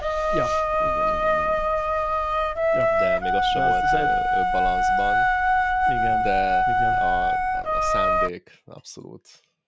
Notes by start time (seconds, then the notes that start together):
0.00 D#5
2.55 E5
3.21 F#5
7.64 D#5